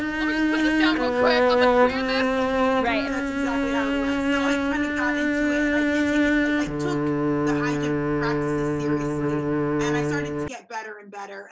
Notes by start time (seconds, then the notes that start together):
0.00 D#4
0.97 B3
1.90 C4
2.86 C#4
4.75 D4
6.67 D3